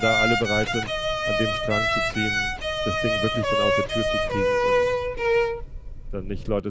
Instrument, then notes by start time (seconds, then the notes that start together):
violin
0.00 F5
0.44 F#5
0.66 F5
0.73 F#5
0.87 D#5
1.69 E5
2.14 F#5
2.61 D#5
3.43 C#5
3.89 D#5
4.29 B4
5.17 A#4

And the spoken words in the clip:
da alle bereit sind, an dem Strang zu ziehen, das Ding wirklich dann aus der Tür zu kriegen und dann nicht Leute